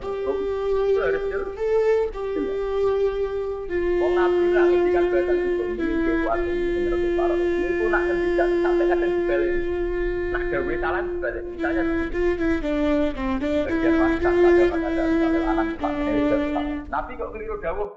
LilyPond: \new Staff \with { instrumentName = "viola" } { \time 4/4 \tempo 4 = 114 g'2. a'4 | g'2. f'4~ | f'2. e'4 | f'1~ |
f'1~ | f'2 e'4 f'8 e'8 | d'4 c'8 d'8 e'4 f'4 | e'2 d'2 | }